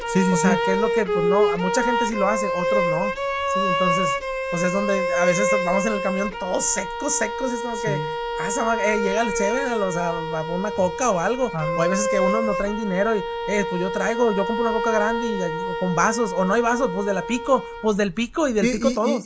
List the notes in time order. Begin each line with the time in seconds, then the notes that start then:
0.00 A#4
1.06 G#4
1.58 A#4
2.12 C5
3.15 C#5
4.21 C5
6.32 A#4
11.59 C5
12.65 A#4